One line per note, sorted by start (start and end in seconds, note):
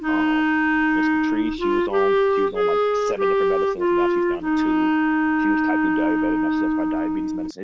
0.00 1.56 D#4
1.57 1.89 F4
1.89 2.52 G4
2.52 3.14 G#4
3.16 3.76 G4
3.76 4.39 F4
4.39 7.51 D#4